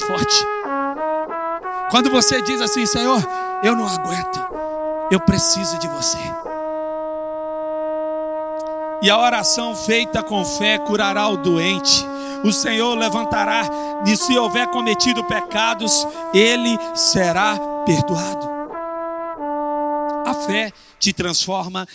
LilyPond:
\new Staff \with { instrumentName = "trombone" } { \time 4/4 \tempo 4 = 93 gis'4 cis'8 dis'8 e'8 fis'8 gis'4~ | gis'4 fis'2 dis'4 | e'2 dis'2~ | dis'1 |
d'4 cis'2. | d'2 f'2 | e'8 d'8 e'2 d'4~ | d'4 e'4 d'2 | }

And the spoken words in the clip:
forte. Quando você diz assim, Senhor, eu não aguento, eu preciso de você. E a oração feita com fé curará o doente. O Senhor levantará, e se houver cometido pecados, ele será perdoado. A fé te transforma